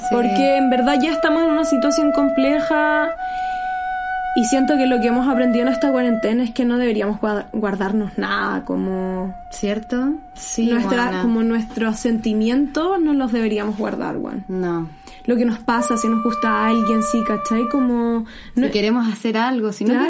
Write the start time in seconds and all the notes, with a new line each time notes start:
0.00 F#5
1.05 E5
3.15 F#5
5.29 E5
6.30 F#5
15.77 D5